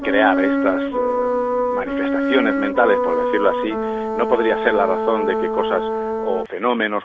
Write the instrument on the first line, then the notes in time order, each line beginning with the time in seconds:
bassoon
0.00 C#4
0.91 B3
1.85 C#4
2.73 B3
3.68 A3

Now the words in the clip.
crear estas eh, manifestaciones mentales, por decirlo así, no podría ser la razón de que cosas o fenómenos